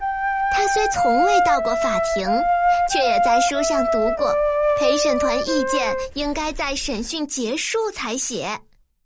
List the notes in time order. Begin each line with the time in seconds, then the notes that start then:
0.00 G5
0.94 F5
1.56 E5
2.24 F5
2.89 G5
3.02 F5
3.53 E5
4.17 D5
5.46 C5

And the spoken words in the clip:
他虽从未到过法庭，却也在书上读过，陪审团意见应该在审讯结束才写。